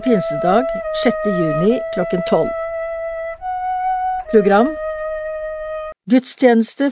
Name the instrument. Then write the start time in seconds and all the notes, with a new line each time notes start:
flute
0.00 E5
0.82 D#5
1.67 E5
3.38 F#5
4.24 D#5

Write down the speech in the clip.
pinsedag, 6. juni klokken tolv. Program Gudstjeneste